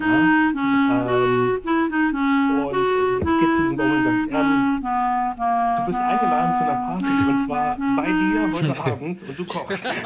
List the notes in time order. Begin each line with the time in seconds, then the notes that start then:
0.00 D#4
0.53 C#4
1.04 F#4
1.64 E4
1.89 D#4
2.12 C#4
2.70 F#4
3.22 E4
3.75 D#4
4.28 C#4
4.81 B3
5.37 A#3
5.90 B3
6.99 C#4
7.49 B3
7.76 C#4
8.02 D#4